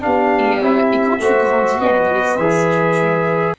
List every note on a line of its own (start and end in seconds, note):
0.00 0.61 B3
0.00 0.59 D4
0.00 1.21 G4
0.00 0.61 F5
0.61 1.19 C4
0.61 1.20 E4
0.61 1.80 E5
1.19 1.78 A3
1.19 2.38 F#4
1.19 1.78 C5
1.78 2.37 B3
1.78 3.54 B4
1.78 2.37 D#5
2.37 3.54 E3
2.37 3.54 G#4
2.37 3.54 E5